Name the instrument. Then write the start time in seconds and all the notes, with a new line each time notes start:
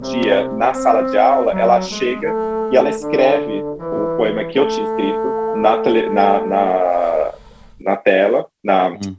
bassoon
0.00 C3
0.71 C4
1.51 F#3
1.89 G#3
2.23 A3
2.99 D3
3.78 E3
4.53 A3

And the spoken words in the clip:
dia, na sala de aula, ela chega e ela escreve o poema que eu tinha escrito na, tele, na, na, na tela, na, hum.